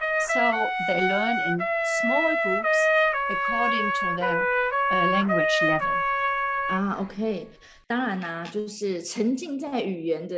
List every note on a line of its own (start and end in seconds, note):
0.00 0.26 D#5
0.28 0.52 E5
0.52 1.57 F#5
1.59 2.63 E5
2.63 3.13 D#5
3.13 4.17 C#5
4.21 4.71 B4
4.71 5.23 C#5
5.28 5.80 D#5
5.80 6.84 C#5